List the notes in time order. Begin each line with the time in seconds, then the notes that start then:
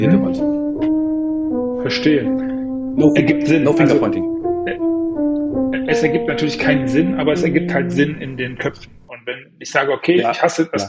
0.00 C4
0.38 D4
0.77 D#4
1.50 B3
2.23 C4
2.97 D4
3.68 E4
4.43 F4
4.78 E4
5.15 D4
5.53 C4
5.87 A#3
6.62 C4
7.33 F3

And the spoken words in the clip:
Hintergrund. Verstehe. No, ergibt Sinn. No Fingerpointing. Also, es ergibt natürlich keinen Sinn, aber es ergibt halt Sinn in den Köpfen. Und wenn ich sage, okay, ja, ich hasse das ja.